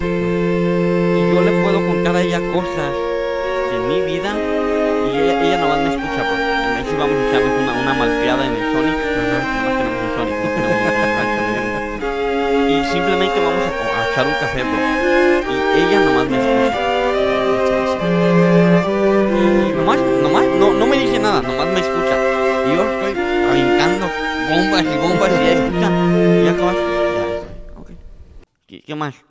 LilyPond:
<<
  \new Staff \with { instrumentName = "violin" } { \time 4/4 \tempo 4 = 70 c''2. cis''4~ | cis''4 dis''4 f''4 g''4 | gis''2 g''2 | gis''2 f''2 |
g''4 gis''4 g''4 f''4 | dis''4 d''4. c''4.~ | c''4 e''2 f''4 | g''4 f''4 dis''4 d''4 | }
  \new Staff \with { instrumentName = "violin" } { \time 4/4 a'2. ais'4~ | ais'4 gis'2 ais'4 | gis'4 ais'2 c''4~ | c''2 gis'4 cis''4~ |
cis''4 c''4 ais'4 c''8 d''8~ | d''8 c''4. b'4 g'4~ | g'4 c''2 ais'4~ | ais'4 c''4 ais'8 a'8 ais'4 | }
  \new Staff \with { instrumentName = "viola" } { \time 4/4 f'1 | fis'4 dis'4 cis'2 | dis'4 ais4 dis'2~ | dis'2 cis'4 gis'4 |
ais'4 dis'8 f'8 g'4 c'8 g'8~ | g'4 gis'4 g'8 f'8 e'4~ | e'4 g'2 f'4 | dis'4. c'8 f'2 | }
  \new Staff \with { instrumentName = "cello" } { \time 4/4 f2. ais4~ | ais4 c'4 cis'4 ais4 | c'4 d'4 dis'8 d'8 c'8 ais8 | gis2 cis'4. c'8 |
ais4 c'8 d'8 dis'4 a8 b8 | c'4 f4 g4 c4~ | c4 c'2 d'4 | dis'4 a4 f4 ais4 | }
>>